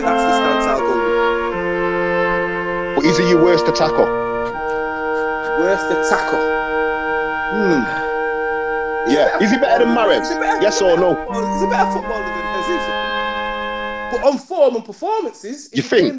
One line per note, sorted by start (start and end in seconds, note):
0.00 0.75 A3
0.00 0.75 C4
0.00 0.76 C5
0.00 0.39 F5
0.39 0.77 D#5
0.75 1.53 A#3
0.75 4.50 F4
0.75 1.50 A#4
0.75 1.51 C#5
1.50 3.02 F3
1.50 3.00 A4
1.50 3.01 C5
3.01 3.77 A#3
3.01 12.01 A#4
3.01 4.51 D5
3.78 4.53 A#2
4.50 9.77 D#3
4.50 14.23 D#4
4.50 11.27 G5
9.77 11.27 D#4
11.28 12.01 G3
11.28 12.01 A#5
12.01 14.23 G#3
12.01 14.23 C5
12.01 14.23 G#5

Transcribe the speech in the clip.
That's the stance I'll go with. But is he your worst attacker? Worst attacker. Hmm. He's yeah. Is he better than footballer Mahrez? he's a better- Yes or no? footballer- He's a better footballer than Jesus, I think. But on form and performances, is You he think?